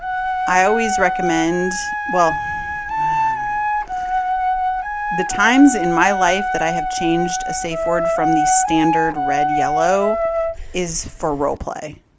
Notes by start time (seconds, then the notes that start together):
0.00 F#5
1.45 G#5
2.88 A5
3.35 G#5
3.86 F#5
4.81 G#5
5.28 F#5
7.69 E5
8.16 F#5
8.64 G#5
9.13 F#5
9.96 E5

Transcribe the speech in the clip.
I always recommend, well, the times in my life that I have changed a safe word from the standard red yellow is for role play,